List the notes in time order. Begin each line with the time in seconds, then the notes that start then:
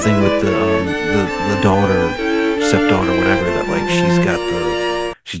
0.00 G#3 E4 B4 E5
0.20 D5
0.43 A3 A4 C#5
0.84 D4 F#5
1.27 C4 A5
1.72 B3 B4 G5
2.16 C#4 E4 A4
2.56 D4 F5
2.98 C4 E4 C5 G5
3.23 A#3
3.42 A3 F4 A5
3.65 G3 A#4
3.85 F3 C5
4.29 A#3 D5 A#5